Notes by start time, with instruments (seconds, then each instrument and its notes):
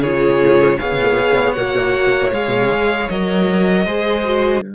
0.00 cello C#3, viola F4, violin G#4 C#5
0.78 cello B3, viola G#4, violin C#5 F5
1.53 cello A#3, viola F#4, violin F#5
2.31 cello G#3, viola G#4, violin F5
3.09 cello F#3, viola A#4, violin D#5
3.85 cello G#3, viola G#4, violin C5
4.24 viola F#4